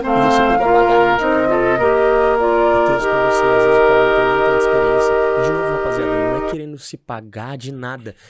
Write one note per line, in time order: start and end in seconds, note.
0.00 0.59 A3
0.00 0.59 C4
0.00 0.58 C5
0.06 1.18 F5
0.58 1.18 A#3
0.58 1.18 F4
0.58 1.47 A#4
1.18 1.78 C4
1.18 1.47 D#4
1.18 2.37 D#5
1.47 1.76 F4
1.47 1.79 A4
1.78 2.96 A#3
1.78 2.39 G4
1.78 6.54 A#4
2.39 2.98 F4
2.39 2.98 D5
2.97 5.94 D#3
2.97 6.54 G4
2.97 6.54 D#5
5.96 6.54 D#4